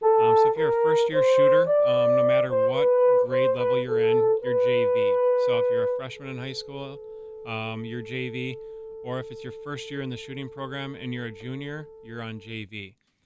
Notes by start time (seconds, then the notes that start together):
0.01 A4
0.56 A#4
1.12 C5
1.66 D5
2.49 C5
2.73 B4
3.29 C5
3.57 B4
3.87 A4
4.42 B4
6.05 A4